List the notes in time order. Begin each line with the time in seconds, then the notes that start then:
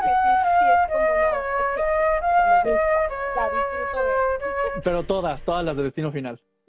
0.00 F#5
0.43 F5
0.88 D#5
1.32 C#5
1.76 D#5
2.21 F5
2.64 D#5
3.09 C#5
3.95 C5
4.39 C#5